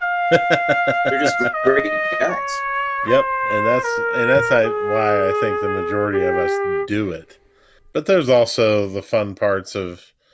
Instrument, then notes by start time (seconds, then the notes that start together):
trumpet
0.00 F5
1.53 D#5
2.29 C#5
3.07 C5
3.83 A#4
4.63 G#4
6.12 G4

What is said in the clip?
They're just great guys. Yep, and that's and that's I, why I think the majority of us do it. But there's also the fun parts of